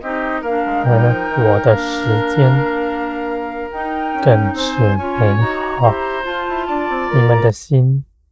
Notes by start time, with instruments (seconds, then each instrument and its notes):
0.00 bassoon C4, clarinet D#4, oboe G4, flute D#5
0.41 bassoon A#3, clarinet D4, oboe A#4, flute F5
0.65 bassoon G#3
0.84 bassoon G3, clarinet D#4, flute G5
1.08 bassoon F3
1.28 bassoon D#3
1.69 bassoon A#3, clarinet D4, flute F5
3.71 clarinet D#4, bassoon D#4, flute G5
4.13 bassoon C#4
4.53 bassoon C4, oboe C5, flute G#5
4.96 bassoon C#4, clarinet F4, oboe C#5
5.38 bassoon D#4, clarinet F#4, flute A#5
5.82 bassoon E4, clarinet G4, oboe C5
6.23 clarinet F4, bassoon F4, flute A5
6.49 bassoon E4
6.67 bassoon D4, oboe D5
6.89 bassoon C4
7.09 bassoon A#3, flute A#5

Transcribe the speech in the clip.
而我的时间更是美好。你们的心